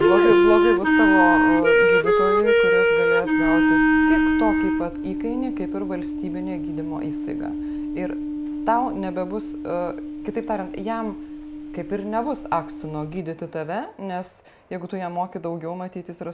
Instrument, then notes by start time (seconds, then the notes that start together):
clarinet
0.00 F4
0.82 D#4
1.62 A#4
2.03 G#4
2.43 A#4
3.24 D#4
4.85 D4